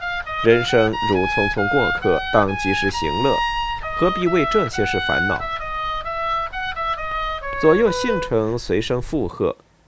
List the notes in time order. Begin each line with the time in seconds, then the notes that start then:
0.00 F5
0.26 D#5
0.49 F5
0.67 F#5
0.92 A#5
1.15 G#5
1.57 F5
2.01 F#5
2.47 G#5
2.92 A#5
3.82 D#5
4.25 E5
4.72 F#5
5.39 E5
5.59 D#5
6.04 E5
6.52 F#5
6.75 E5
6.96 D#5
7.41 C#5
7.84 B4